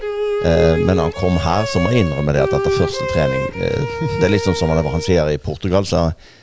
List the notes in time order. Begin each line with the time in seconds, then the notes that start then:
0.00 G#4
1.13 C#5
2.34 G4
2.92 C5
3.52 A#4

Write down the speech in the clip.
Eh, men når han kom her, så må jeg innrømme det at etter første trening eh, Det er liksom som han sier i Portugal, så